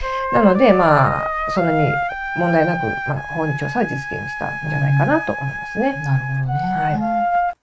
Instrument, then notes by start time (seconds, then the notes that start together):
flute
0.01 C5
0.54 D5
1.04 D#5
1.56 F5
2.09 G5
3.15 G#5
6.45 F#5
6.99 F5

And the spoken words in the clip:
なのでまあそんなに問題なく、まあ、法に調査は実現したんじゃないかなと思いますね。なるほどね。はい